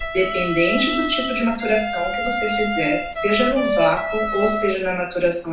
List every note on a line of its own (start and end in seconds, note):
0.00 1.58 E5
1.58 3.15 F5
3.15 3.55 E5
3.55 3.94 D5
3.96 4.75 E5